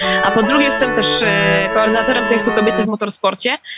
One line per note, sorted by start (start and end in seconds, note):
0.00 0.21 F#3
0.00 0.42 F#4
0.00 1.21 A4
0.00 0.40 D5
0.22 0.39 G#3
0.39 0.80 A3
0.39 0.80 E4
0.39 0.82 C#5
0.80 1.21 D3
0.80 1.22 F#4
0.80 1.64 B4
1.21 1.64 E3
1.21 2.45 E4
1.21 1.61 G#4
1.61 2.05 A3
1.61 2.84 A4
1.61 2.45 C#5
2.05 2.67 G#3
2.45 2.85 F#4
2.45 2.85 D#5
2.69 2.85 F#3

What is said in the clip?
a po drugie jestem też y, koordynatorem projektu Kobiety w Motorsporcie,